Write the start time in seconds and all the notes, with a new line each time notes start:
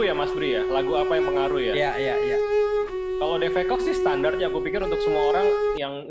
0.00 F#4
1.90 G#4
2.89 F#4
4.81 G#4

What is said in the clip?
ya Mas Bri ya lagu apa yang pengaruh ya Iya, iya, iya. Kalau Defecov sih standar ya, aku pikir untuk semua orang yang